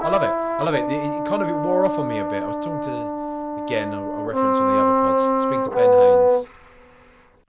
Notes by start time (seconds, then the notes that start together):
0.00 E4
0.68 D4
4.31 C4
5.73 B3